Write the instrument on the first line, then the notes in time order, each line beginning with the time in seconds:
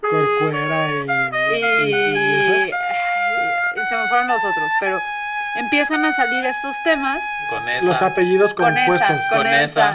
trumpet
0.02 G#4
0.52 C#5
1.07 F5
1.31 D#5
1.61 F5
1.91 F#5
2.14 G#5
2.71 F5
3.75 F#5
4.28 A5
4.84 G#5
5.91 F#5
6.42 G#5
8.59 G5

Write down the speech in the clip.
Corcuera y, y- Y, y esas. ay, se me fueron los otros, pero empiezan a salir estos temas Con esa. Los apellidos con esa, compuestos. con, Con esa.